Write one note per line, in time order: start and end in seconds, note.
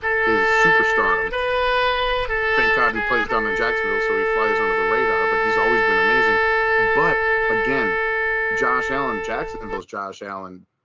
0.02 1.31 A4
1.31 2.28 B4
2.28 2.93 A4
2.93 3.26 G#4
3.28 9.80 A4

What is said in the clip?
his superstardom. Thank God he plays down in Jacksonville, so he flies under the radar. But he's always been amazing. But again, Josh Allen, Jacksonville's Josh Allen,